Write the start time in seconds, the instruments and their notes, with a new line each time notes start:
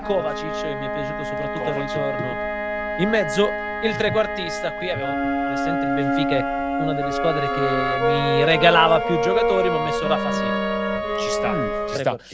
0.00 bassoon G#3, clarinet C4, oboe G#4, flute D#5
4.99 bassoon C#4, clarinet C#4, flute F5
6.99 clarinet G#4, oboe C#5
7.47 bassoon C4
7.99 bassoon A#3, clarinet A#4
8.49 bassoon A3, oboe C5
8.99 bassoon A#3, oboe C#5
9.99 bassoon G3, flute D#5
11.00 bassoon G#3, clarinet G#4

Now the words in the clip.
Kovacic che mi è piaciuto soprattutto al ritorno in mezzo, il trequartista qui avevo onestamente il Benfica è una delle squadre che mi regalava più giocatori, ma ho messo Rafa Silva. Ci sta, Mm. ci sta.